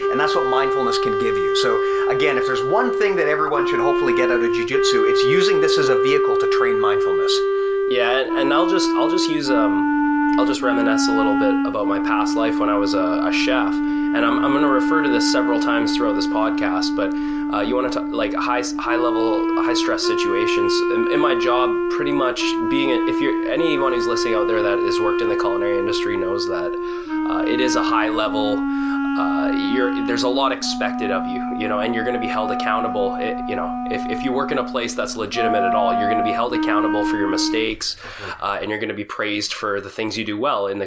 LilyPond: \new Staff \with { instrumentName = "clarinet" } { \time 4/4 \tempo 4 = 51 g'2. f'4 | g'2. e'4 | d'4 cis'4 d'2~ | d'1 |
e'4 f'2 e'4 | f'2. dis'4 | cis'2 b2~ | b2 ais4 dis'4 | }